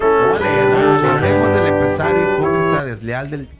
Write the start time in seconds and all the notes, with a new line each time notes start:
0.00 A3 C#4 E4 A4
0.19 F#4
0.39 G3 D4 G4 B4
0.78 D3 A4
1.01 C4 F#4
1.19 G2 B3 D4 G4
2.00 G3 D4 G4 B4
2.21 F#3
2.41 E3 E4 C#5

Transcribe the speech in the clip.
lo voy a, A ver, leer. dale, bueno, hablemos dale. del empresario hipócrita desleal del.